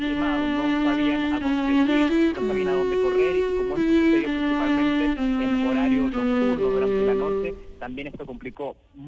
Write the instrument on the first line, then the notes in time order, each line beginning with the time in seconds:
viola
0.00 D4
1.41 C#4
1.87 D4
2.09 E4
2.36 F#4
3.76 E4
4.25 D4
5.16 C4
6.12 B3
6.58 G3